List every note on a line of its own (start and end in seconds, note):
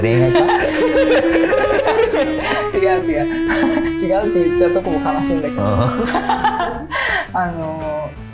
0.00 0.60 F4
0.63 1.21 D#4
1.21 1.49 E4
1.49 1.79 G#4
1.81 2.11 A4
2.12 2.42 D#4
2.44 2.73 G#4
2.73 3.02 F#4
3.02 4.22 E4
4.22 4.82 F4
4.85 5.42 C#4
5.42 6.62 B3